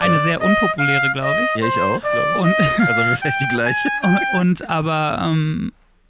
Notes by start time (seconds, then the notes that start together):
0.00 D5
0.39 D#5
0.77 F5
1.21 D#5
1.61 C5
2.03 D5
2.43 D#5
2.79 F5
3.20 G5
3.63 G#5
4.01 G5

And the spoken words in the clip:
Eine ja. sehr unpopuläre, glaube ich. ja, ich auch, glaube ich. Und Also vielleicht die gleiche. Und aber ähm,